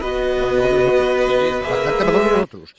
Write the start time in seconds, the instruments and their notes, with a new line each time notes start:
0.00 cello B3, viola F#4, violin B4 D#5
1.63 cello A#3, viola G#4, violin E5
2.02 cello G#3